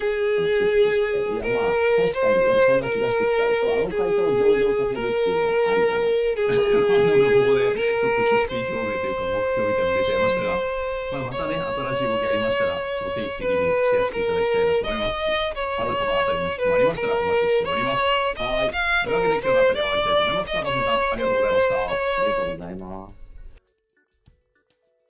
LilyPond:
\new Staff \with { instrumentName = "violin" } { \time 4/4 \tempo 4 = 85 gis'2 ais'4 c''4 | ais'4. gis'4. ais'4~ | ais'4 gis'2 ais'4 | c''1 |
cis''2. b'4 | ais'4 dis''4 cis''4. b'8 | ais'4 cis''4 dis''8 f''8 ais'8 c''8 | d''4 dis''16 cis''8. c''4 cis''4 | }